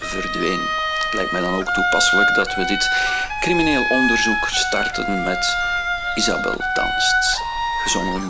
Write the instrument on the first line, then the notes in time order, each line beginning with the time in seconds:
oboe
0.00 D#5
1.65 F5
2.46 F#5
3.29 G#5
4.52 F#5
4.92 F5
6.59 F#5
7.36 A#5